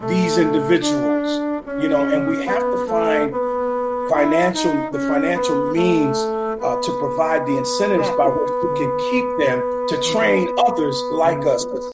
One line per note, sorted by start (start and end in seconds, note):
0.00 0.79 A3
0.79 1.61 D4
1.66 2.45 C#4
2.45 2.87 B3
2.87 3.28 A3
3.31 4.11 B3
4.11 4.52 E4
4.53 4.91 D#4
4.91 5.32 C#4
5.34 5.75 B3
5.75 6.57 A3
6.58 11.92 B3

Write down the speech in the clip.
these individuals you know and we have to find financial the financial means uh, to provide the incentives by which we can keep them to train others like us.